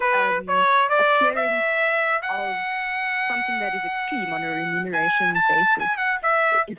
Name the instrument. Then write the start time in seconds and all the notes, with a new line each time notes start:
trumpet
0.00 B4
0.47 C#5
0.89 D5
1.35 E5
2.22 F#5
4.92 G#5
5.34 A5
5.79 G#5
5.97 F#5
6.22 E5